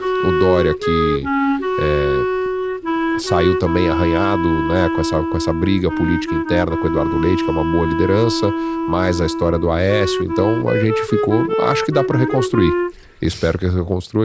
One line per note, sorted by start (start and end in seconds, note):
0.00 0.79 F#4
0.79 1.19 G#4
1.21 1.59 C#4
1.59 2.80 F#4
2.82 3.22 E4
3.23 3.62 F#4
3.62 5.84 E4
5.84 6.24 D#4
6.24 6.44 E4
6.44 6.64 D#4
6.66 9.86 E4
9.86 10.25 F#4
10.25 10.65 E4
10.65 10.85 B4
10.86 11.06 A4
11.07 11.28 G#4
11.28 11.47 E4
11.47 11.88 A4
11.90 12.08 F#4
12.08 12.28 D#4
12.28 12.36 G#4
12.36 12.46 F#4
12.50 12.90 F4